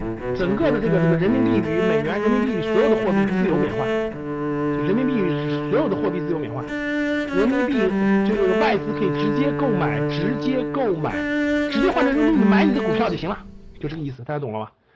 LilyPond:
\new Staff \with { instrumentName = "cello" } { \time 4/4 \tempo 4 = 146 a,8 b,8 cis8 d8 e4 a,4 | a4 gis4 a4. g8 | fis8 d8 a4 d2~ | d1~ |
d16 d'4. cis'8 b8 a8 g8.~ | g16 a4 d2~ d8.~ | d2. d'4~ | d'8 cis'8 b8 a8 g4 a4 | }